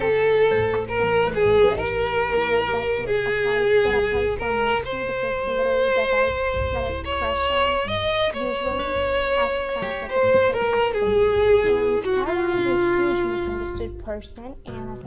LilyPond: \new Staff \with { instrumentName = "violin" } { \time 4/4 \tempo 4 = 137 a'2 ais'4 gis'4 | ais'2. gis'4~ | gis'2 ais'4 c''4~ | c''1 |
cis''2 dis''4 cis''4~ | cis''2. c''4 | ais'4 gis'2~ gis'8 fis'8 | f'1 | }